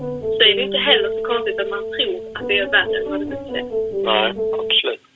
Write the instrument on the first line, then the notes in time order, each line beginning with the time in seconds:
tuba
0.00 B3
0.21 A3
0.43 G3
0.85 A3
2.40 B3
2.62 C#4
2.84 A3
3.06 D4
3.29 C#4
3.48 B3
3.70 A3
3.92 G3
4.35 A3